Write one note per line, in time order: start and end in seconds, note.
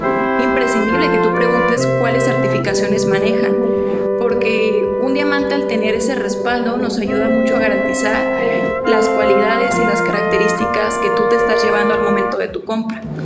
0.00 0.89 C4
0.00 0.87 E4
0.00 0.89 G4
0.00 1.33 C5
0.87 1.76 F3
0.87 1.75 F4
0.87 1.32 A4
1.32 1.74 B4
1.32 1.77 D5
1.74 2.64 C3
1.74 8.81 G4
1.74 2.62 C5
1.74 2.66 E5
2.63 7.05 G3
2.63 7.05 B4
2.63 7.07 D5
7.06 8.38 C4
7.06 9.70 C5
7.06 8.83 E5
8.38 8.82 A#3
8.81 9.24 A3
8.81 9.69 C4
8.81 10.12 F5
9.24 9.68 G3
9.70 10.58 F3
9.70 12.34 F4
9.70 10.14 A#4
10.12 10.58 A4
10.12 10.56 D#5
10.59 12.34 A#3
10.59 12.34 A#4
10.59 12.34 D5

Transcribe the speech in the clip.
imprescindible que tú preguntes cuáles certificaciones manejan, porque un diamante al tener ese respaldo nos ayuda mucho a garantizar las cualidades y las características que tú te estás llevando al momento de tu compra.